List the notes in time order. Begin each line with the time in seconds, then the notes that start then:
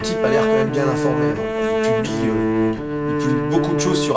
0.00 A3
0.67 D3
1.36 A3
2.06 A2
2.77 D3